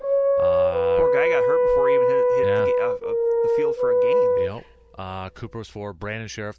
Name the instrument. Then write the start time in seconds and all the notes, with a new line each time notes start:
horn
0.00 C#5
0.72 B4
3.01 A#4
3.77 B4